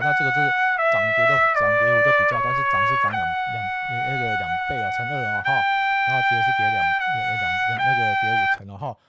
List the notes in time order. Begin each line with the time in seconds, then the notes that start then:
0.00 F#5
0.78 E5
1.54 D5
2.31 C#5
3.12 F#5
5.44 G5
7.00 F#5
7.79 G5